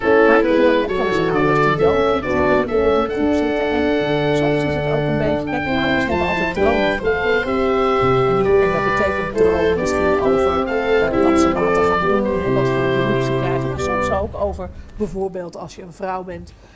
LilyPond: <<
  \new Staff \with { instrumentName = "oboe" } { \time 4/4 \tempo 4 = 135 a'4 b'4 cis''4 d''4 | e''4 d''4 e''4 fis''4~ | fis''1~ | fis''16 g''4. a''4 g''4 f''16~ |
f''8. e''2~ e''16 d''4~ | d''4 c''4 d''4 e''4 | f''4 e''4 d''4. c''8~ | c''2. d''4 | }
  \new Staff \with { instrumentName = "viola" } { \time 4/4 e'2 a'2~ | a'4 fis'4 a'2~ | a'1~ | a'8. c''2 b'4 c''16~ |
c''2. b'4~ | b'4 a'4 g'2 | a'4 e'4 a'4 g'4~ | g'1 | }
  \new Staff \with { instrumentName = "horn" } { \time 4/4 cis'4 b4 fis'2 | cis'4 d'4 cis'4 d'4~ | d'1~ | d'8. e'4 f'8 e'8 d'4 a'16~ |
a'8. g'2.~ g'16~ | g'4 e'4 d'4 c'4~ | c'2. b4 | e'2. b4 | }
  \new Staff \with { instrumentName = "tuba" } { \time 4/4 a4 gis4 fis8 e8 d4 | a4 b4 a4 d'4~ | d'4 d2~ d8. d'16~ | d'8. c'4 f4 g4 a16~ |
a16 b8 c'4~ c'16 c4 g4~ | g4 a4 b4 c'4 | a4 g4 f4 g4 | c2. g4 | }
>>